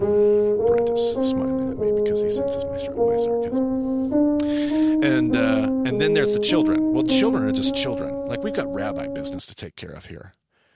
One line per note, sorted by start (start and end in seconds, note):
0.00 0.58 G#3
0.58 1.15 A#3
1.15 1.74 C4
1.78 2.35 G#3
2.35 2.94 C#4
2.96 3.51 A#3
3.51 4.09 C4
4.11 4.70 D4
4.70 5.28 D#4
5.30 5.89 C4
5.89 6.48 G#3
6.48 7.07 D#4
7.08 7.63 C4
7.63 9.39 C#4